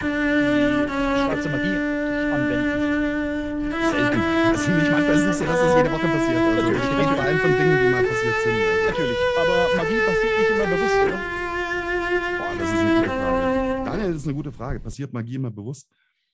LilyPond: \new Staff \with { instrumentName = "cello" } { \time 4/4 \tempo 4 = 138 d'2 cis'4 d'4~ | d'1~ | d'8 e'8 d'8 e'4 d'4.~ | d'8 b4 e'2 cis'8~ |
cis'8 fis'2 a'4.~ | a'8 b'2 a'4.~ | a'8 g'4 f'2~ f'8~ | f'4 e'4 c'2 | }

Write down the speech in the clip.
die schwarze Magie auf dich anwenden selten. Also nicht manchmal ist es nicht so, dass das jede Woche passiert. Also natürlich, ich rede vor allem von Dingen, die mal passiert sind. Also. Natürlich, aber Magie passiert nicht immer bewusst, oder? Boah, das ist eine gute Frage. Daniel, das ist eine gute Frage. Passiert Magie immer bewusst?